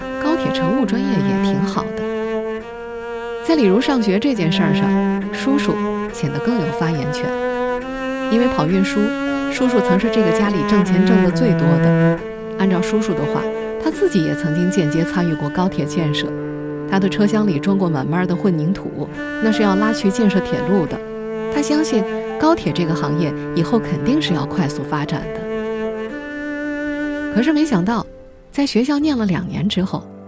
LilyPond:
\new Staff \with { instrumentName = "cello" } { \time 4/4 \tempo 4 = 69 c'4 g4 a4 ais4~ | ais4 g4 gis4 ais4 | b4 c'4 cis'4 b8 a8 | gis8 fis8 e4 a2 |
d'2 d2~ | d2 d'4 b4 | a2 d2~ | d4 a4 d'2 | }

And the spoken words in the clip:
高铁乘务专业也挺好的。在李如上学这件事儿上，叔叔显得更有发言权，因为跑运输。叔叔曾是这个家里挣钱挣得最多的。按照叔叔的话，他自己也曾经间接参与过高铁建设。他的车厢里装过满满的混凝土，那是要拉去建设铁路的。他相信高铁这个行业以后肯定是要快速发展的。可是没想到，在学校念了两年之后，